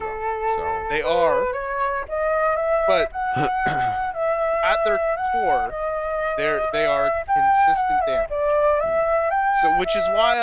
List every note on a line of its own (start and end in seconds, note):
0.00 1.01 A4
1.03 1.53 B4
1.53 2.04 C#5
2.08 2.56 D#5
2.56 3.08 E5
3.12 4.14 F#5
4.14 5.16 E5
5.16 5.68 F#5
5.68 6.72 D#5
6.72 7.23 E5
7.27 7.75 G5
7.75 8.01 F#5
8.01 8.26 E5
8.30 8.79 D5
8.79 9.30 E5
9.30 9.82 G5
9.84 10.34 E5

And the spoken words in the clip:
though. So They are, but at their core, they're they are consistent damage. Mhm. So, which is why